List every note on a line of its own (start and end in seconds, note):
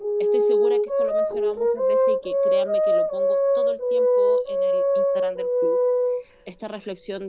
0.00 0.86 G#4
0.86 1.07 C#5
1.07 1.30 D#5
1.30 1.53 G#4
1.56 1.76 A#4
1.76 2.21 C5
2.22 2.66 C#5
2.66 3.09 D#5
3.09 3.76 C#5
3.79 4.45 B4
4.45 5.34 C#5
5.35 6.25 B4